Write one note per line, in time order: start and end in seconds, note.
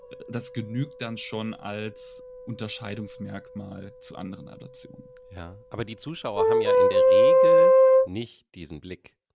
0.00 6.35 B4
6.36 6.65 A4
6.65 6.92 B4
6.92 8.07 C5